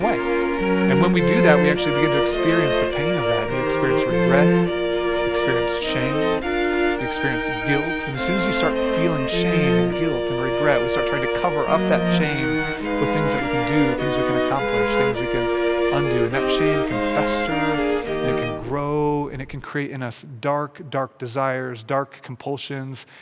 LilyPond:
<<
  \new Staff \with { instrumentName = "violin" } { \time 4/4 \tempo 4 = 103 ais'2 c''4 d''4 | dis''4 d''4 c''2 | d''2 dis''4 f''4 | g''2 f''4 dis''4~ |
dis''4 d''2. | dis''4 fis''4 f''2 | dis''4 f''4 d''2 | dis''4 f''2 dis''4 | }
  \new Staff \with { instrumentName = "violin" } { \time 4/4 f'4 ais'4 a'4 ais'4 | c''4 ais'2 a'4 | ais'2~ ais'8 a'8 ais'4~ | ais'2 c''2 |
a'4 ais'2.~ | ais'2 b'4 ais'4 | fis'4 b'4 ais'4. gis'8 | g'4 c''4 ais'8 gis'8 g'4 | }
  \new Staff \with { instrumentName = "viola" } { \time 4/4 cis'2 f'2~ | f'2 g'4 f'4~ | f'2 dis'4 f'4 | dis'2 c'2 |
f'1 | ais4 dis'2 d'4 | dis'4 gis'4 f'2 | dis'2 d'4 ais4 | }
  \new Staff \with { instrumentName = "cello" } { \time 4/4 ais4 fis4 f4 ais4 | a4 ais4 dis4 f4 | ais2 c'4 d'4 | dis'2 a2 |
f4 ais2. | fis8 f8 dis4 gis4 ais8 b8~ | b4 gis4 ais2 | c'8 ais8 gis4 ais4 dis4 | }
>>